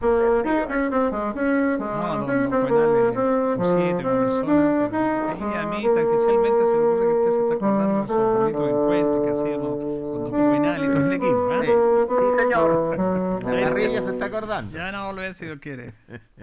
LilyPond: \new Staff \with { instrumentName = "bassoon" } { \time 4/4 \tempo 4 = 134 ais4 dis'8 cis'8 c'8 gis8 cis'4 | gis4 cis'8 c'8 ais4 c'4 | f4 c'4 d'4 dis'4 | gis4 ais2.~ |
ais4 g4 a4 d4~ | d2. d'4 | cis'4 b4 ais4 b4 | e4 fis4 b,2 | }